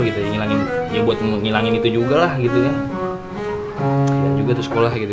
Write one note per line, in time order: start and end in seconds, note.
0.00 0.21 E4
0.21 0.44 D#4
0.44 0.66 C#4
0.66 0.88 B3
0.89 1.10 A#3
1.10 1.54 G#3
1.54 1.99 A#3
1.99 2.44 C4
2.46 2.90 C#4
2.90 3.34 F#3
3.35 3.78 G#3
3.78 4.90 C#3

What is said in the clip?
gitu. Ya ngilangin ya buat ngilangin itu juga lah gitu kan. Kasihan juga tuh sekolah gitu